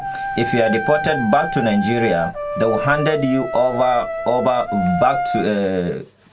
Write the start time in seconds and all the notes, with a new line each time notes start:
0.00 G5
2.34 D5
3.11 E5
4.66 F5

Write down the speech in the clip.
If you are deported back to Nigeria, they will handed you over over back to uh,